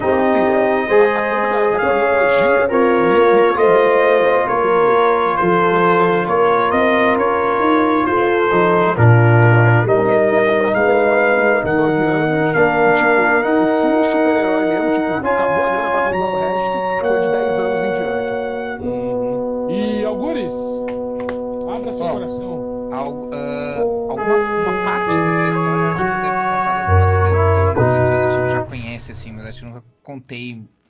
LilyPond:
<<
  \new Staff \with { instrumentName = "trumpet" } { \time 4/4 \tempo 4 = 67 dis''2 f''4 cis''4 | dis''4 cis''4 c''4 cis''8 dis''8 | cis''4 c''4 ais'4 dis''4 | f''4 fis''4 f''4 fis''4~ |
fis''4 gis''4 ais''4 fis''4~ | fis''4 dis''2.~ | dis''1 | d''8 cis''2~ cis''8 b'4 | }
  \new Staff \with { instrumentName = "horn" } { \time 4/4 g'4 c''4 cis''4 f'4 | c''4 ais'4 a'4 ais'4~ | ais'4 a'4 f'4 ais'4 | b'4 ais'2.~ |
ais'4 cis''2.~ | cis''4 b'2.~ | b'1~ | b'2 ais'4 fis'4 | }
  \new Staff \with { instrumentName = "trombone" } { \time 4/4 dis'4 gis'2 ais'4 | f'1~ | f'4. dis'8 d'4 dis'4~ | dis'2 d'4 dis'4~ |
dis'4 f'4 fis'2~ | fis'1~ | fis'2. gis'4~ | gis'4 fis'4. e'8 dis'4 | }
  \new Staff \with { instrumentName = "tuba" } { \time 4/4 c'4 gis4 cis'4 c'8 ais8 | a4 ais4 f4 ais8 c'8 | cis'8 dis'8 f'8 f8 ais,4 g4 | gis4 dis4 ais4 dis'4~ |
dis'4 cis'4 fis4 ais4~ | ais4 b2.~ | b2~ b8 ais8 gis8 fis8 | e4 fis4 fis,4 b,4 | }
>>